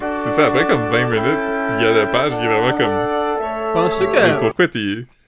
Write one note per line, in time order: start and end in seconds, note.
0.00 1.11 D4
0.00 1.12 F#4
0.00 2.82 A4
0.00 1.14 D5
1.13 2.26 C#4
1.13 2.27 E4
1.13 2.27 G5
2.27 3.39 D4
2.27 2.81 D4
2.27 3.37 F#5
2.81 3.95 A4
2.81 3.38 D5
3.37 4.51 A3
3.37 4.51 C#5
3.37 4.51 E5
3.99 4.51 G4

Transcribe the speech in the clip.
c'est ça après comme 20 minutes il y a le page il est vraiment comme Penses-tu que. pourquoi t'es